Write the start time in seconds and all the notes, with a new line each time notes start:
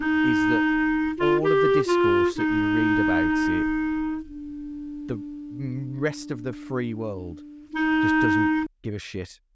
0.00 D#4
1.17 F4
1.41 G4
1.85 F4
2.36 D#4
4.21 D4
7.72 D#4